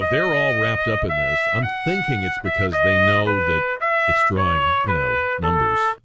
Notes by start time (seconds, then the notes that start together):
0.00 D#5
1.08 E5
1.62 F#5
2.44 E5
2.71 D#5
3.25 B4
3.80 E5
4.36 C#5
4.87 B4
5.42 A4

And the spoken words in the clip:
if they're all wrapped up in this, I'm thinking it's because they know that it's drawing, you know, numbers.